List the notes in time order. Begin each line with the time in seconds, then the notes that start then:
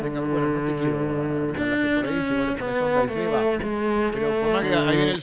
0.00 D3
1.57 D4
2.05 C#4
2.59 B3
3.08 A3
3.62 G#3
4.13 A3
4.62 D3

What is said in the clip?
tengas, bueno, no te quiero arruinar la fe por ahí, si vos le pones sonda y fe va, pero por más que ahí viene el